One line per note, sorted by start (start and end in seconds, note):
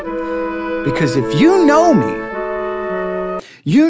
0.00 2.26 E4
0.00 1.17 B4
0.00 1.18 B4
0.07 1.20 G#3
1.18 2.31 A3
1.18 3.40 A4
1.18 2.30 C#5
2.30 2.87 G#3
2.30 3.40 F#4
2.30 3.40 D#5
2.88 3.40 F#3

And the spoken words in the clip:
Because if you know me, you